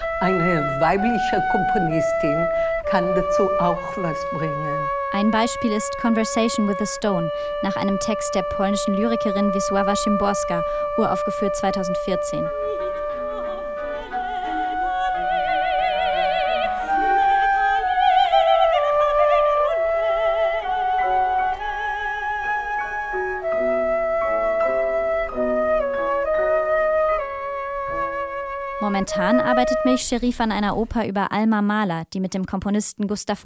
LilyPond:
\new Staff \with { instrumentName = "flute" } { \time 4/4 \tempo 4 = 64 e''4 fis''4 e''4 d''4 | cis''2.~ cis''8 d''8~ | d''1~ | d''2. fis''4~ |
fis''2 g''4 fis''8 e''8 | d''4 e''4 fis''4 gis''4~ | gis''4 e''2 dis''8 cis''8 | dis''4 cis''2 dis''4 | }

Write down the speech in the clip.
eine weibliche Komponistin kann dazu auch was bringen. Ein Beispiel ist Conversation with a Stone nach einem Text der polnischen Lyrikerin Wisława Szymborska, uraufgeführt 2014. Momentan arbeitet Milch Sherif an einer Oper über Alma Mahler, die mit dem Komponisten Gustav